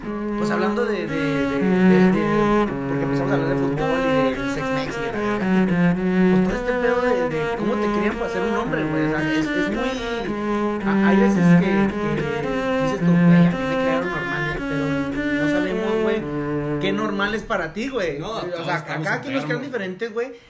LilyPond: \new Staff \with { instrumentName = "cello" } { \time 4/4 \tempo 4 = 111 gis2 cis'4 fis4 | gis4 cis2 c'4 | cis'8 c'8 ais8 gis8 fis8 f8 fis4 | b4. ais8 gis4 ais4 |
dis4 dis'8 d'8 c'8 ais8 gis4 | g4 f8 g8 gis8 ais8 c'4 | f4 c'4 f'4 cis'4 | d'4 a4 d2 | }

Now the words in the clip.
Pues hablando de, de, de, de, de- Porque empezamos a hablar de fútbol y de sex mex y de la verga. Pues todo este pedo de, de cómo te crían para ser un hombre, güey. O sea, es, es muy... a- hay veces que, que dices tú, güey, a mí me crearon normal, pero no sabemos, güey, qué normal es para ti, güey. No, o sea, a estamos cada quien nos crean diferentes, güey.